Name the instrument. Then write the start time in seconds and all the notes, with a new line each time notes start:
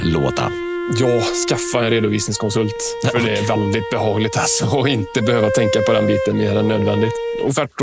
violin
0.00 F4
2.31 A#4
5.20 C5
6.31 A#4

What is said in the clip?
låda? Ja, skaffa en redovisningskonsult. För det är väldigt behagligt alltså, att inte behöva tänka på den biten mer än nödvändigt. Offert